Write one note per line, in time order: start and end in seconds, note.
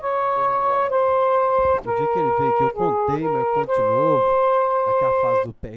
0.00 0.89 C#5
0.89 1.80 C5
1.85 2.72 A#4
2.72 3.17 G#4
3.20 3.66 A#4
3.67 5.46 C5